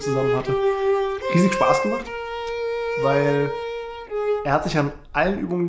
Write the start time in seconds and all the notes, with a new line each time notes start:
0.00 G#4
0.45 G4
1.21 C5
2.05 A#4
4.07 G#4